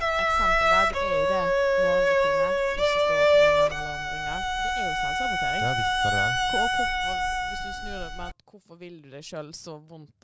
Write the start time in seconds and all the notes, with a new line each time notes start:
0.00 E5
0.93 C#5
2.77 D5
3.71 F#5